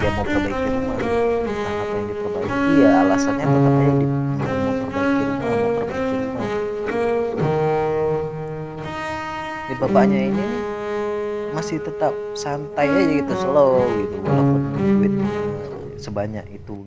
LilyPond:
\new Staff \with { instrumentName = "double bass" } { \time 4/4 \tempo 4 = 122 dis'8 d'8 c'4 ais4 gis4~ | gis4 cis'2 cis4~ | cis4 c'4 cis'4 ais4 | c'4 gis4 ais4 dis4~ |
dis2 dis'2 | g4 gis2.~ | gis2 cis'4 fis4 | gis4 cis4 g4 gis4 | }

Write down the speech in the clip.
dia mau perbaiki rumah. Entah apa yang diperbaiki ya alasannya tetap aja di, mau memperbaiki rumah mau perbaiki rumah. Nah di bapaknya ini nih masih tetap santai aja gitu slow gitu. Walaupun duitnya sebanyak itu